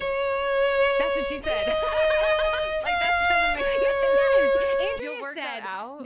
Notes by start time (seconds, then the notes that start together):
0.00 C#5
1.43 D#5
2.85 F5
3.57 C#5